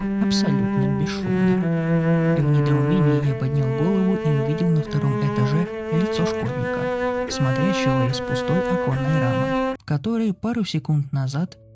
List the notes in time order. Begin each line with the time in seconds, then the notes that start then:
0.00 G3
1.22 F#3
1.61 E3
2.42 D3
3.24 A3
4.86 G#3
5.66 A3
6.46 B3
7.30 C4
8.10 B3
8.94 C4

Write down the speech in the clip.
Абсолютно бесшумно. В недоумении я поднял голову и увидел на втором этаже лицо школьника, смотрящего из пустой оконной рамы, в которой пару секунд назад